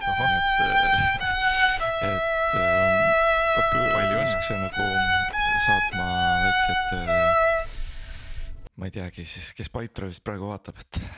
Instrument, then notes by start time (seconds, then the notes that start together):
violin
0.00 G5
1.20 F#5
1.79 E5
4.71 F#5
5.32 G#5
5.91 F#5
7.06 E5